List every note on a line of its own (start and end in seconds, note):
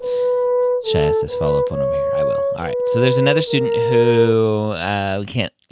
0.00 0.83 B4
0.83 1.27 A4
1.28 1.70 B4
1.70 2.57 C#5
2.61 3.47 B4
3.47 4.32 A#4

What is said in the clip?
Should I ask this follow up one over here? I will. All right. So there's another student who uh, we can't